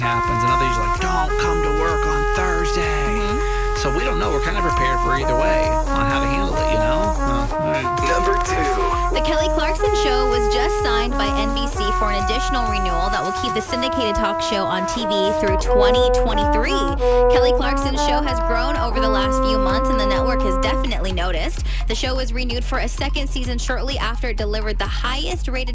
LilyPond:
\new Staff \with { instrumentName = "trombone" } { \time 4/4 \tempo 4 = 92 f'4. fis'8 gis'2~ | gis'2. f'4 | dis'4 cis'4 dis'4 cis'8 dis'8 | f'4 fis'8 f'8 dis'4 gis'4~ |
gis'4 cis'4 fis'2~ | fis'4 e'2 dis'4 | b4 d'8 cis'8 b4 cis'8 d'8 | e'4 c'2. | }